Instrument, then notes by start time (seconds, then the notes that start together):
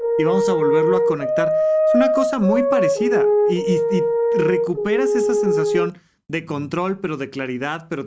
horn
0.00 A#4
1.19 D#5
2.40 C#5
2.96 G#4
3.55 A#4
4.73 G#4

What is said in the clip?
y vamos a volverlo a conectar. Es una cosa muy parecida y, recuperas esa sensación de control, pero de claridad, pero